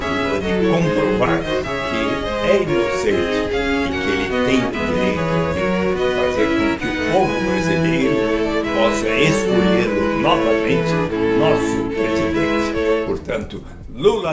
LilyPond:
<<
  \new Staff \with { instrumentName = "violin" } { \time 4/4 \tempo 4 = 146 e''4 dis''8 cis''8 c''4 cis''8 dis''8 | e''4 dis''4. cis''4 dis''8~ | dis''8 f''4 fis''4 dis''4 e''8 | dis''8 cis''2 dis''4 e''8~ |
e''8 fis''4 gis''2 cis''8~ | cis''8 d''8 e''4 cis''4 d''4 | b'4 cis''4 b'4 a'4~ | a'4 cis''4 e''4 cis''4 | }
  \new Staff \with { instrumentName = "violin" } { \time 4/4 cis''8 b'8 a'4 gis'4. c''8 | cis''4. c''4 ais'4 gis'8~ | gis'4. fis'2 b'8~ | b'4. ais'4 b'4. |
ais'8 b'2. a'8~ | a'4 b'4 a'2 | b'4. a'4 gis'8 e'4~ | e'4 a'4 b'4 a'4 | }
  \new Staff \with { instrumentName = "viola" } { \time 4/4 gis'4 fis'8 e'8 dis'4 e'8 fis'8 | gis'2~ gis'8 f'8 fis'8 f'8 | dis'8 cis'2 b8 cis'8 b8~ | b8 gis'4 fis'2 e'8~ |
e'8 dis'4 e'2~ e'8~ | e'2. fis'4 | e'2~ e'8 d'8 cis'4~ | cis'4 e'2. | }
  \new Staff \with { instrumentName = "cello" } { \time 4/4 cis'4 fis4 gis8 fis8 e8 dis8 | cis8 cis'4 gis4 ais4 c'8~ | c'8 cis'4 ais4 b8 ais8 gis8 | fis8 e4 fis4 b4 cis'8~ |
cis'8 b8 a8 gis8 fis8 e4 a8~ | a4 gis4 a8 g8 fis4 | gis4 a4 e4 a,4~ | a,4 a4 gis4 a4 | }
>>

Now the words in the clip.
Lula de comprovar que é inocente e que ele tem o direito de fazer com que o povo brasileiro possa escolhê-lo novamente nosso presidente. Portanto, Lula